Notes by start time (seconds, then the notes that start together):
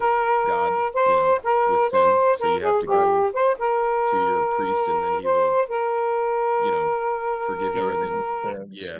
0.00 A#4
0.93 C5
1.43 A#4
1.91 C5
2.39 A#4
2.60 G#4
2.84 G4
3.33 C5
3.58 A#4
5.23 C5
5.68 A#4